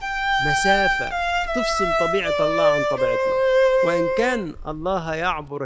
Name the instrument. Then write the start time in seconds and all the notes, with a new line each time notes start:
violin
0.00 G5
1.10 F5
1.46 E5
2.23 D5
2.97 C5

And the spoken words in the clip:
مسافة تفصل طبيعة الله عن طبيعتنا. وإن كان الله يعبر